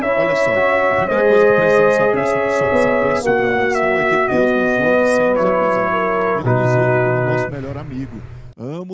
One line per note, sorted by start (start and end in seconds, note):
0.00 1.07 C#4
0.00 0.55 E4
0.00 1.06 C#5
0.00 1.07 E5
0.55 1.08 F#4
1.06 2.13 G#3
1.06 3.23 G#4
1.06 2.13 C5
1.06 2.15 D#5
2.13 2.67 C#4
2.13 3.23 C#5
2.13 3.23 E5
2.71 3.21 B3
3.21 4.28 A#3
3.21 5.36 F#4
3.21 4.82 F#4
3.21 3.74 F#5
3.74 4.28 E5
4.28 5.38 B3
4.28 5.35 D#5
4.82 5.89 B4
5.35 6.44 F#3
5.35 6.43 E4
5.35 6.42 C#5
5.92 6.43 A#4
6.43 7.51 B2
6.43 7.51 D#4
6.43 7.50 F#4
6.43 7.53 B4